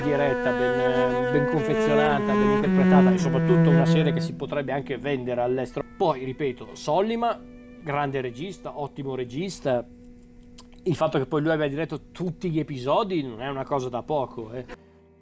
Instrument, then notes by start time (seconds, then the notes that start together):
cello
0.00 B3
1.57 A3
2.10 G#3
2.64 F#3
3.21 E3
4.27 B3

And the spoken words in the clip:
diretta, ben, ehm, ben, confezionata, ben interpretata e soprattutto una serie che si potrebbe anche vendere all'estero. Poi, ripeto, Sollima, grande regista, ottimo regista. Il fatto che poi lui abbia diretto tutti gli episodi non è una cosa da poco. Eh.